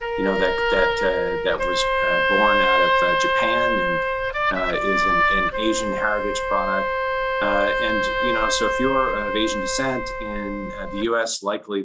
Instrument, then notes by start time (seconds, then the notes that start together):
oboe
0.00 A#4
1.58 C5
4.33 D5
4.55 E5
4.73 D5
5.52 C5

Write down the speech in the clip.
you know that that uh, that was uh, born out of uh, Japan and uh, is an, an Asian heritage product. Uh, and you know, so if you're of Asian descent in uh, the U.S., likely